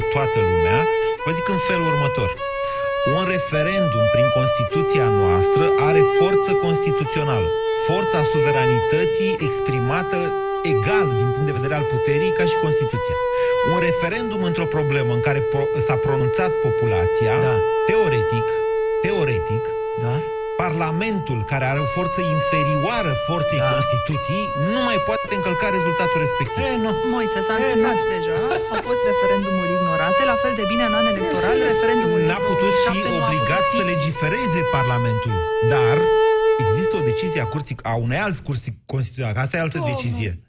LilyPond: \new Staff \with { instrumentName = "violin" } { \time 4/4 \tempo 4 = 51 a'4 b'4 cis''4 d''4 | g'2 a'2 | g'2 a'4 b'4 | a'1~ |
a'2~ a'8 cis''4 d''8~ | d''8 cis''4 b'4 a'4.~ | a'8 b'8 cis''4 d''8 a'4 b'8 | cis''4 b'4 a'2 | }